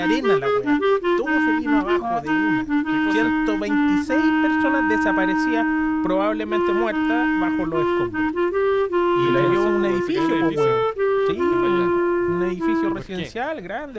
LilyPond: \new Staff \with { instrumentName = "clarinet" } { \time 4/4 \tempo 4 = 148 dis'8 g'8 gis'8 d'8 g'8 f'8 dis'4 | d'8 f'8 ais8 dis'4 d'8 dis'4~ | dis'4 d'4 dis'2~ | dis'1 |
f'4 dis'2 f'4 | dis'8 f'8 g'4 f'2~ | f'4 e'4 a'4 g'4 | f'2. e'4 | }